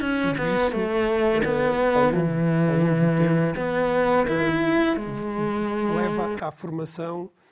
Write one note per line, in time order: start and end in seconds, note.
0.00 0.35 C#4
0.37 0.71 B3
0.71 1.42 A3
1.44 2.13 B3
2.13 3.54 E3
3.56 4.26 B3
4.27 4.96 E4
4.96 6.37 G#3